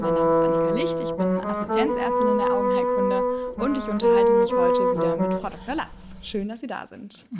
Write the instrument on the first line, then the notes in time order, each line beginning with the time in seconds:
bassoon
0.00 E3
1.17 F#3
1.42 G#3
1.67 A3
1.86 B3
3.56 G#3
4.00 A#3
4.47 B3
4.95 E3
5.16 F#3